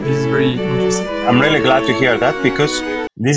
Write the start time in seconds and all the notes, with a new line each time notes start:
0.00 A2 C#4 E4 A4
0.53 F#3 F#4 A4 D5
1.05 G#3 E4 B4
1.55 A3 A4 C#5
2.05 A#3 F#4 F#5
2.36 C#4
2.57 B3 D#4
2.84 G#4
2.96 A4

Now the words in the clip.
this is very interesting. I'm really glad to hear that because this